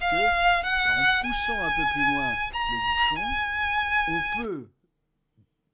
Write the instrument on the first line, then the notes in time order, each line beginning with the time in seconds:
violin
0.00 F5
0.63 F#5
1.23 G#5
2.53 A#5
3.15 G#5